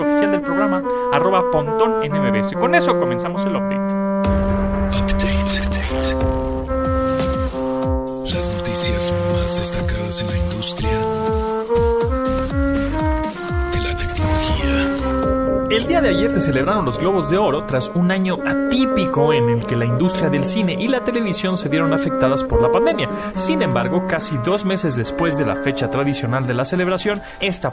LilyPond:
\new Staff \with { instrumentName = "bassoon" } { \time 4/4 \tempo 4 = 72 d'8 cis'8 b4 a8 g8 f4 | g2. c4 | c'4 c4 f2~ | f4 a4 ais8 c'8 cis'8 dis'8 |
f'4 dis'8 cis'8 c'4 cis'4 | gis2 cis'8 c'8 ais8 gis8 | fis4 gis4 cis'8 c'8 ais8 gis8 | fis4 gis4 cis2 | }